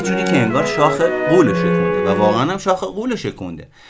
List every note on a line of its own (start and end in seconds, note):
0.00 0.47 F#3
0.00 0.49 C#4
0.00 0.48 A#4
0.00 0.49 F#5
0.47 0.70 G#3
0.47 0.74 B3
0.47 1.00 G#4
0.47 0.97 E5
0.70 0.94 A#3
0.70 0.99 C#4
0.97 1.43 B3
0.97 1.47 D#4
0.97 1.23 F#4
0.97 1.46 D#5
1.23 2.43 B4
1.43 1.91 F3
1.43 2.42 C#5
1.50 2.19 G#4
1.94 2.42 F#3
2.19 2.30 F#4
2.30 2.42 F4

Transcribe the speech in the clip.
جوری که انگار شاخ قول شکونده و واقعا هم شاخ قول شکونده.